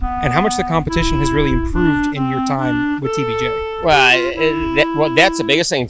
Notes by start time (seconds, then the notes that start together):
0.01 B3
0.86 E4
1.72 D4
2.14 C4
2.57 D4
3.01 A4
3.90 G4
4.10 F4
4.33 E4